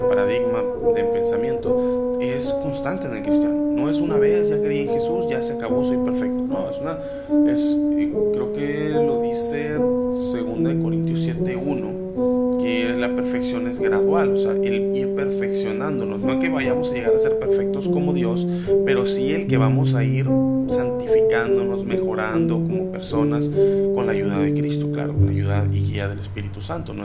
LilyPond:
\new Staff \with { instrumentName = "tuba" } { \time 4/4 \tempo 4 = 74 b4 ais4 b4 cis'4 | d'4 gis4 ais4 b4 | cis'4 d'4 gis4 ais4 | b4 e4 fis4 b4~ |
b4 g2. | c'8 b8 a8 g8 f4 g4 | c4 c'8 b8 a8 g8 fis8 e8 | fis8 d8 g4 d4 g,4 | }